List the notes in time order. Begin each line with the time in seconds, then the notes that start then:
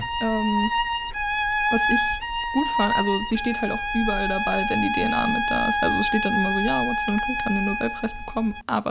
0.00 A#5
1.13 G#5
2.21 A#5
3.34 G#5